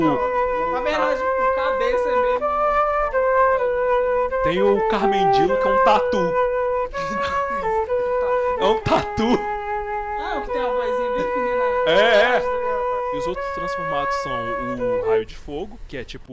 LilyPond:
\new Staff \with { instrumentName = "flute" } { \time 4/4 \tempo 4 = 126 b'2 c''2 | b'4 d''4. c''4 b'8~ | b'4 c''8 b'8 a'8 g'4 c''8~ | c''8 b'2 cis''4. |
a'8 b'4. a'8 gis'4.~ | gis'2 b'2~ | b'1 | cis''2. b'8 a'8 | }